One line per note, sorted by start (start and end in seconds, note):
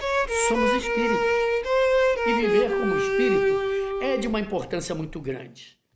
0.00 0.27 C#5
0.27 0.54 A#4
0.54 0.81 B4
0.81 1.62 A#4
1.64 2.15 C5
2.15 2.42 A#4
2.42 2.68 G#4
2.68 4.30 G4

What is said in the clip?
Somos espíritos. E viver como espírito é de uma importância muito grande.